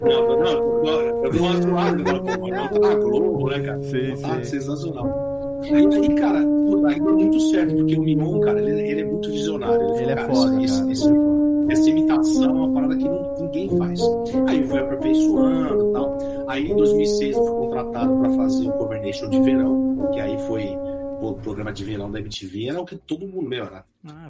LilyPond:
\new Staff \with { instrumentName = "tuba" } { \time 4/4 \tempo 4 = 90 ais2 f4 fis4 | gis4 cis2~ cis8 cis'8~ | cis'8 d'2 dis'4 dis8~ | dis8 gis2 ais4 c'8~ |
c'8 d'4 dis'4 c'4 cis'8~ | cis'8 f8 ais8 c'8 cis'8 dis'8 c'8 gis8 | cis'4 gis4 ais4 c'4 | cis'4 c'4 cis'2 | }